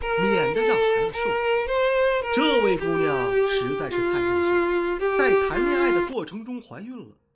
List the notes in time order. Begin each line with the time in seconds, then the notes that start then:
0.01 A#4
0.54 A4
1.13 A#4
1.67 C5
2.22 A#4
2.79 G4
3.90 F4
4.99 G4
5.53 F4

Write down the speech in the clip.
免得让孩子受苦。这位姑娘实在是太任性了，在谈恋爱的过程中怀孕了，